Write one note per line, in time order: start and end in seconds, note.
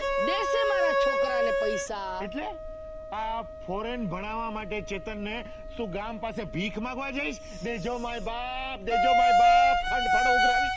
0.00 1.86 C#5
1.86 8.89 D#5
8.90 9.83 F5
9.83 10.76 F#5